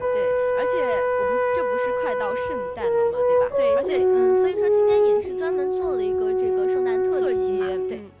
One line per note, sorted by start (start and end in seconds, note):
0.00 2.79 B4
2.80 3.13 A#4
3.13 3.48 B4
3.50 3.83 C#5
3.83 4.53 F#4
4.53 5.22 G#4
5.24 8.00 F#4